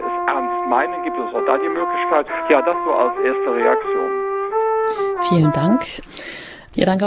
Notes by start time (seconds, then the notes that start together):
0.00 F4
1.34 G4
1.77 F4
2.29 E4
2.72 F4
3.15 G4
3.59 A4
3.84 G4
4.51 A4
4.95 G4
5.16 F4
5.42 E4